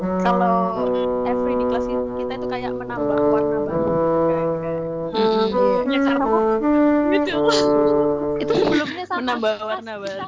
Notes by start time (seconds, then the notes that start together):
0.00 F#3
0.73 B2
2.95 D3
3.68 E3
5.12 A3
5.51 B3
5.84 C#4
6.23 A3
6.60 D4
7.30 D3